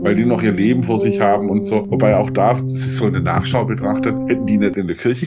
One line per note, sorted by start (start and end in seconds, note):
0.00 0.95 F3
0.95 1.90 G3
1.90 3.80 C3
3.81 4.74 C4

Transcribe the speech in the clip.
Weil die noch ihr Leben vor sich haben und so. Wobei auch da, das ist so eine Nachschau betrachtet, hätten die nicht in der Kirche